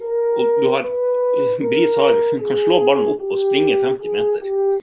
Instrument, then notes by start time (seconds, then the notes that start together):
horn
0.00 A#4
0.80 B4
1.60 A#4
2.37 G#4
3.19 G4
3.99 G#4
4.40 G4